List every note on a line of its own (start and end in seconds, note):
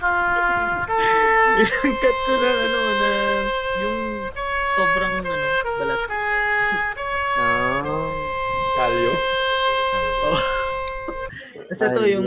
0.00 0.87 F4
0.88 1.70 A4
1.70 4.31 C5
4.35 5.22 C#5
5.23 5.64 C5
5.64 6.08 A#4
6.08 6.95 G#4
6.96 7.83 C#5
7.83 11.29 C5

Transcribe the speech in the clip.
Pinangkat ko ng ano, ng... Yung sobrang ano, balat. Ah. Kalyo? Ah. Oh. Kasi ito Ay, yung...